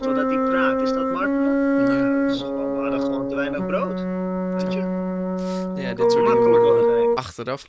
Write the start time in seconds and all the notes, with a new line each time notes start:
0.00 C4
1.18 C#4
2.36 C#3
3.57 F#3
5.97 A#3